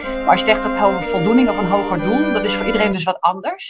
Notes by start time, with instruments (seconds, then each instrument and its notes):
0.00 bassoon G#3, viola C4, flute C5, violin F5
0.98 bassoon A#3, viola D4, flute A#4
1.50 bassoon G#3
1.96 bassoon G3, flute B4, violin G5
2.45 violin F5